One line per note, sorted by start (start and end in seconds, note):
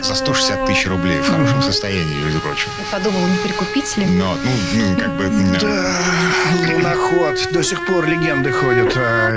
0.00 0.85 C4
0.87 1.71 C#4
1.71 4.24 G#4
4.25 5.94 C#4
5.94 7.63 F#4
7.65 8.44 F4
8.44 8.86 F#4
8.92 9.31 F4